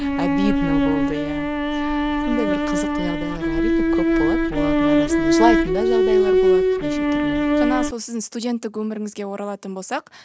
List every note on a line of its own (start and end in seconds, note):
0.00 1.13 C#4
1.13 3.39 D4
3.39 4.52 E4
4.53 5.09 D4
5.09 5.66 E4
5.66 6.79 F#4
6.80 7.91 D4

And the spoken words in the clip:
обидно болды иә. Сондай бір қызық жағдайлар әрине көп болады. Олардың арасында жылайтын да жағдайлар болады неше түрлі. Жаңа сол сіздің студенттік өміріңізге оралатын болсақ